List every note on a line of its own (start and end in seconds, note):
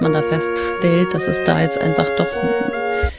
0.00 0.77 A#3
0.00 0.79 F4
0.00 1.16 A#4
0.00 1.17 C#5
0.78 1.54 F#3
0.78 1.56 F#4
1.17 1.56 C5
1.17 1.54 D#5
1.54 2.31 C#4
1.54 2.32 G#4
1.54 3.09 C#5
1.54 2.31 F5
2.31 3.09 A#3
2.31 2.70 A#4
2.31 2.70 F#5
2.71 3.09 G#4
2.71 3.09 F5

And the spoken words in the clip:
man da feststellt, dass es da jetzt einfach doch